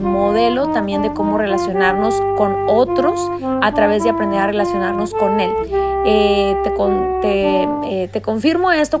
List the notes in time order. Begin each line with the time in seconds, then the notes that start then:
0.00 F4
0.58 D#4
0.88 D4
1.14 D#4
1.44 F4
1.70 G4
2.82 F4
3.39 C4
3.69 D4
3.95 E4
4.52 F4
5.10 A4
5.67 G4
6.80 F#4
7.39 D4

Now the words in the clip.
modelo también de cómo relacionarnos con otros a través de aprender a relacionarnos con Él. Eh, te, eh, te, confirmo esto